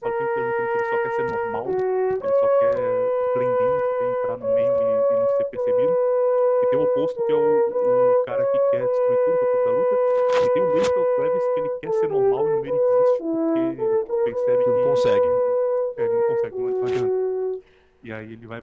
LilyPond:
\new Staff \with { instrumentName = "horn" } { \time 4/4 \tempo 4 = 109 ais'2. fis'4 | cis''4 b'2. | cis''2 b'2~ | b'4 ais'4 b'4 cis''4 |
b'1~ | b'4. a'8 g'8 a'8 b'4 | e'4 a'8 ais'8 b'2~ | b'4 ais'4 fis'2 | }